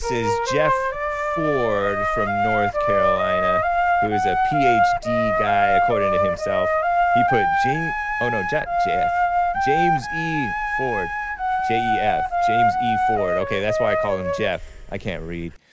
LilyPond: \new Staff \with { instrumentName = "flute" } { \time 4/4 \tempo 4 = 132 ais'4 c''4 d''2 | dis''4 f''4 d''4 dis''4 | f''4 fis''4 f''4 dis''4 | f''4 d''4 dis''4 f''4 |
g''4 gis''2 f''4~ | f''4 g''4 gis''2~ | gis''4 fis''2 f''4 | fis''4 dis''8 cis''8 dis''4 cis''4 | }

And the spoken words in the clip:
says Jeff Ford from North Carolina, who is a PhD guy, according to himself. He put J. Oh no, J- Jeff James E. Ford, J E F James E. Ford. Okay, that's why I call him Jeff. I can't read.